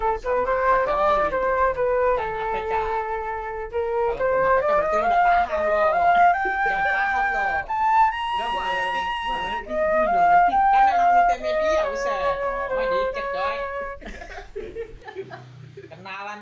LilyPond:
\new Staff \with { instrumentName = "flute" } { \time 4/4 \tempo 4 = 137 a'8 b'8 c''4 d''4 c''4 | b'4 a'2.~ | a'8 ais'4 c''4 d''8 dis''8 f''8~ | f''8 dis''4 f''4 g''4.~ |
g''4. a''4 ais''4.~ | ais''2 dis''4 f''4 | g''4 f''4 dis''4 cis''4~ | cis''4 c''4 cis''2 | }